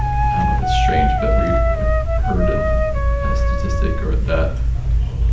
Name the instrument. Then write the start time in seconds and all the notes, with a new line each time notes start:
flute
0.00 G#5
0.59 F#5
1.17 E5
1.75 D#5
2.05 E5
2.21 F#5
2.36 D#5
2.93 C#5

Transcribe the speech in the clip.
I don't know if it's strange, but we've heard an- a statistic or that